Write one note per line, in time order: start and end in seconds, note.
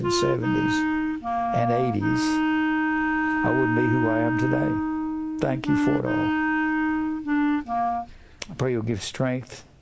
0.00 0.38 F4
0.38 1.18 D#4
1.20 1.97 A#3
1.97 5.60 D#4
5.62 6.02 D4
6.02 7.22 D#4
7.22 7.63 D4
7.64 8.05 A#3